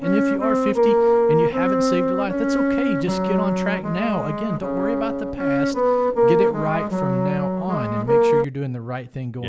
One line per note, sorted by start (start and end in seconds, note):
0.00 0.38 C#4
0.39 0.74 C4
0.74 1.51 A#3
1.51 2.27 C4
2.27 3.04 C#4
3.06 3.82 F#3
3.82 4.59 G#3
4.60 5.35 C#3
5.35 5.73 C#4
5.73 6.12 B3
6.15 6.51 A#3
6.51 6.90 G#3
6.90 7.66 F#3
7.66 8.05 G#3
8.06 8.44 A#3